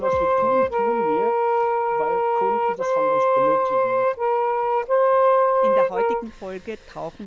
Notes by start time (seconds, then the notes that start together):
0.00 C5
0.69 A#4
2.77 C5
4.16 A#4
4.87 C5
5.91 A#4